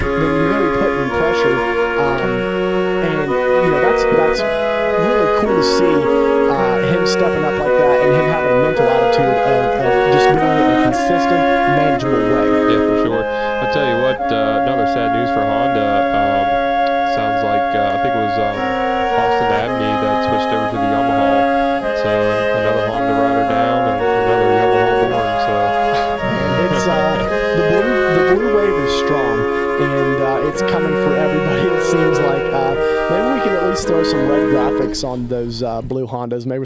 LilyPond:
<<
  \new Staff \with { instrumentName = "flute" } { \time 4/4 \tempo 4 = 55 cis''2. dis''4 | e''8 dis''8 cis''2 dis''4 | f''4 fis''4 f''4 dis''4 | gis''4 f''2.~ |
f''4 fis''4 gis''4 f''4 | dis''4 f''4 fis''4 f''4 | dis''2 cis''2~ | cis''2 dis''4 b'4 | }
  \new Staff \with { instrumentName = "clarinet" } { \time 4/4 gis'4 ais'2 b'4~ | b'4 fis'8 gis'8 ais'4 b'4~ | b'4 cis''8 dis''8 cis''4 gis'4 | c''4 cis''2.~ |
cis''2 dis''4 cis''4 | c''4 cis''2.~ | cis''4 c''4 gis'2 | ais'2. gis'4 | }
  \new Staff \with { instrumentName = "cello" } { \time 4/4 f'2 fis'2 | gis'4 cis'4 fis'2 | gis'4 fis'8 dis'8 f'4 dis'4 | gis'1~ |
gis'4 ais'4 gis'2~ | gis'2 fis'4 gis'4 | ais'4 gis'8 fis'8 f'2 | fis'2 g'4 dis'4 | }
  \new Staff \with { instrumentName = "bassoon" } { \time 4/4 cis'4 ais4 fis4 b8 ais8 | gis4 ais4 fis4 b4 | ais8 gis8 ais8 c'8 cis'4 c'4 | gis4 cis'2.~ |
cis'4 c'8 ais8 c'4 cis'4 | gis4 cis'8 c'8 ais4 gis4 | fis4 gis4 cis2 | fis4 e4 dis4 gis4 | }
>>